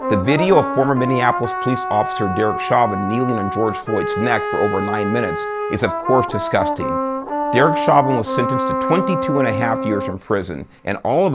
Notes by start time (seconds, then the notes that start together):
0.00 C4
0.23 C#4
0.35 D#4
0.49 C#4
0.95 F4
1.43 F#4
3.86 G#4
5.83 E4
6.04 F4
6.31 E4
6.55 D4
6.77 C4
7.28 D4
8.24 C4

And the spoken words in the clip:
The video of former Minneapolis police officer Derek Chauvin kneeling on George Floyd's neck for over nine minutes is of course disgusting. Derek Chauvin was sentenced to 22 and a half years in prison, and all of